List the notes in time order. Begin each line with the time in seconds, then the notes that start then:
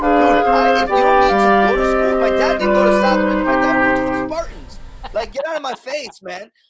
0.00 D4 G#4 B4 F5
0.44 C4 C5
0.86 B3 G4 D5 G5
1.29 G3 F5
1.73 C4 D#5
2.20 C5
2.58 G3 F4 B4 D5
3.02 D#4 C5
3.44 C3 G4